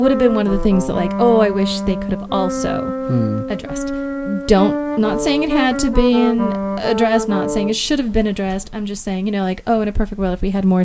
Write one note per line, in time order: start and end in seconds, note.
0.00 0.45 C4
0.45 0.67 E3
0.69 0.91 C3
0.91 2.27 G3
2.28 3.63 C4
3.63 4.54 C#4
4.55 5.00 D4
5.00 5.46 D3
5.48 5.68 D4
5.68 5.91 C#4
5.92 6.11 B3
6.11 6.33 A3
6.37 6.81 G3
6.81 7.26 A3
7.27 7.73 D3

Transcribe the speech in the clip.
would have been one of the things that, like, oh, I wish they could have also Hmm. addressed. Don't not saying it had to be in addressed, not saying it should have been addressed. I'm just saying, you know, like, oh, in a perfect world, if we had more